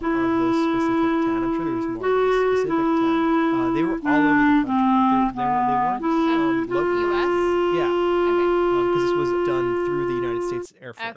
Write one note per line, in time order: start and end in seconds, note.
0.01 2.00 E4
2.00 2.66 F#4
2.66 4.00 E4
4.02 4.65 D4
4.65 5.32 C4
5.34 5.99 B3
5.99 6.66 E4
6.67 10.65 F4